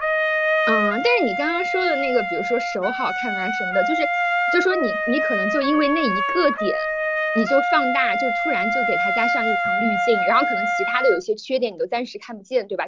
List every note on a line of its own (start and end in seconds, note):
0.00 0.91 D#5
0.91 2.78 F5
2.82 3.72 F#5
3.72 4.66 F5
4.69 5.61 D#5
5.61 6.55 C#5
6.57 7.45 D#5
7.45 11.20 F5